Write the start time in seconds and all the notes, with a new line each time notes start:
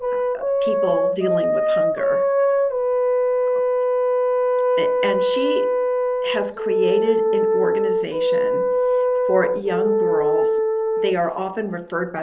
0.00 B4
0.39 C#5
1.20 D#5
1.97 C#5
2.71 B4
6.56 A4
8.10 B4
9.65 A4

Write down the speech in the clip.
people dealing with hunger. And she has created an organization for young girls. They are often referred by